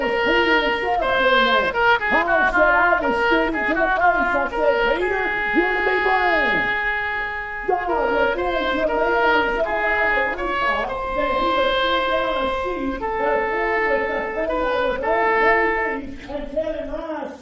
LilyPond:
\new Staff \with { instrumentName = "oboe" } { \time 4/4 \tempo 4 = 120 ais'2 c''4. ais'8 | gis'8 fis'8 f'4 ais'4 gis'8 fis'8 | f'4 ais'4 gis'2~ | gis'2.~ gis'8. ais'16~ |
ais'8. c''4 ais'4. gis'8.~ | gis'8. cis''4 c''2~ c''16~ | c''2 a'2~ | a'4 b'4 a'2 | }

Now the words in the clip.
was Peter himself doing that. Paul said, I withstood him to the face. I said, Peter, you're to be blamed. God revealed to a man on his own the rooftop that he would send down a sheep uh, filled with, uh, un, uh, with unclean beasts and tell him, rise,